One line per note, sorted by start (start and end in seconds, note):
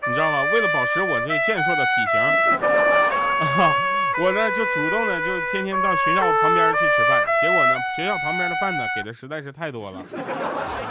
0.01 1.28 D5
1.28 1.54 E5
1.56 2.06 F#5
2.06 2.58 E5
2.61 3.10 D5
3.10 4.13 C#5
4.13 5.68 B4
5.71 6.21 C#5
6.21 6.73 A4
6.73 7.25 D5
7.26 7.75 E5
7.75 9.04 F#5